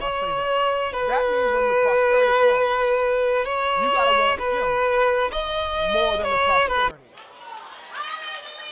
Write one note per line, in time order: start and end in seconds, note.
0.00 0.92 C#5
0.92 3.45 B4
3.45 4.37 C#5
4.38 5.30 B4
5.32 6.23 D#5
6.23 6.67 C#5
6.67 6.90 B4